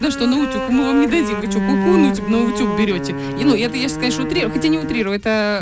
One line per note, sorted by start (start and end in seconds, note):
0.00 0.36 C#4
0.37 0.71 C4
0.71 1.07 A#3
1.11 1.44 G#3
1.44 2.16 G3
2.17 2.88 G#3
2.88 3.59 C#3
3.59 5.03 D#3